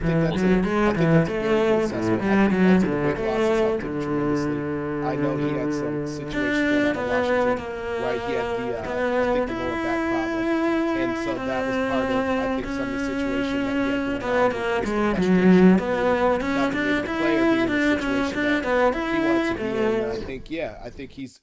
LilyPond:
\new Staff \with { instrumentName = "cello" } { \time 4/4 \tempo 4 = 95 e8 fis8 gis8 e8 a4 a,8 g8 | fis8 d8 a4 d2~ | d2 d'4 b4 | ais2 b4 e'4~ |
e'2 c'2 | cis'2~ cis'8 b8 ais8 gis8 | fis4 b4 cis'8 d'8 e'4 | d'8 cis'8 d'8 b8 e'4 a4 | }